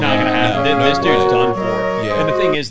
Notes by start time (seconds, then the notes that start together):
0.00 C4 D#4 D#5 G#5
0.26 F#5
0.51 C#4 G#4 C#5 F5
1.01 A#3 F#4 F#5
1.54 F#3 A#4 D#5
2.06 G#3 G#4 C5
2.30 F#4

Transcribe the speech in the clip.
not, not. going to happen. No, Th- no this dude's done for. Yeah. And the thing is,